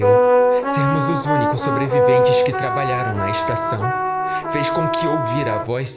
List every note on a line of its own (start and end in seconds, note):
0.00 0.62 B3
0.62 1.25 C#4
1.25 1.56 D4
1.59 1.88 C#4
1.88 2.51 B3
2.52 3.15 F#4
3.16 3.79 E4
3.81 4.43 F#4
4.43 5.67 E4